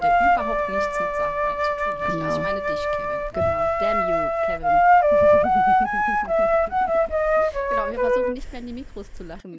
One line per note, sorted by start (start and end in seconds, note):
0.00 0.37 F5
0.37 3.31 D5
3.33 4.59 E5
4.62 5.01 F5
5.01 5.43 D5
5.43 5.84 F#5
5.84 6.26 G#5
6.27 6.68 E5
6.69 6.87 F#5
6.87 7.08 E5
7.09 7.51 D#5
7.52 7.94 C#5
7.95 8.37 B4